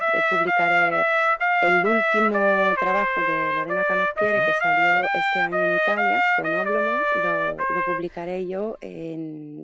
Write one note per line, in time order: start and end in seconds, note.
0.00 0.46 E5
0.46 0.91 F5
0.91 1.37 E5
1.40 1.84 F5
1.84 2.30 E5
2.33 2.76 D5
2.76 3.68 C5
3.68 4.14 D5
4.16 4.60 D#5
4.60 5.03 F5
5.03 5.48 G5
5.51 5.96 D#5
5.96 6.42 F5
6.43 6.65 D#5
6.65 7.57 D5
7.58 8.04 C5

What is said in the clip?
eh, publicaré el último trabajo de Lorena Canottiere que salió este año en Italia con Oblomo, lo, lo publicaré yo en